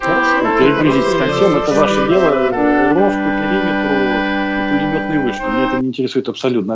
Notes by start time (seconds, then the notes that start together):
0.00 C4 E4 G4 C5
0.21 B3
0.42 A3 A4
0.64 B4
0.83 E3 G4 C5
1.25 F3 A4 D5
1.70 G3 G4 B4
2.09 C4 C5 E5
2.32 B4
2.51 D4 A4 F#5
2.96 G3 B4 G5
5.38 C4 D#4 C5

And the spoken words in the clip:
Хорошо, это Перегрузитесь там всем, это ваше дело. Да. Ров по периметру и пулеметные вышки. Мне это не интересует абсолютно.